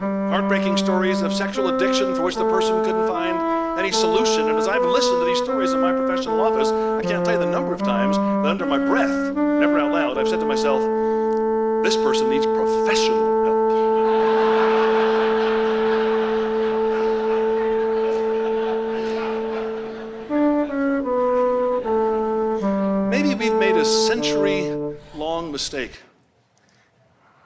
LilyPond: \new Staff \with { instrumentName = "bassoon" } { \time 4/4 \tempo 4 = 77 g2 c'4 a4 | e'4 a4 b4 c'4 | a4 f4 g4 cis'4 | d'4 a2.~ |
a1~ | a1~ | a2 d'8 cis'8 b4 | a4 g4 a4 d4 | }